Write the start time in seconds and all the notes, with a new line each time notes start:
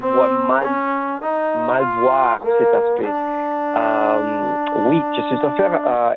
0.01 C4
0.63 C#4
1.21 D#4
1.78 F4
2.43 A#3
3.03 D4